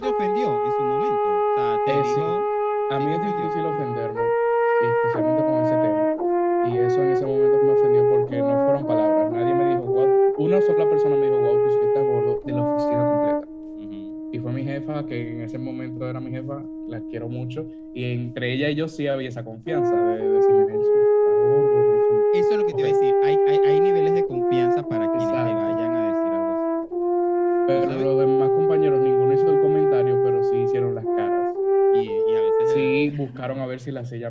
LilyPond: \new Staff \with { instrumentName = "horn" } { \time 4/4 \tempo 4 = 58 gis'1 | ais'4 dis'4 f'8 fis'8 gis'4 | cis'8 dis'8 f'8 g'8 gis'2 | d'4 dis'2.~ |
dis'2. f'8 g'8 | gis'2 g'4. f'8 | e'2 f'4 g'4~ | g'2 f'8 g'8 a'4 | }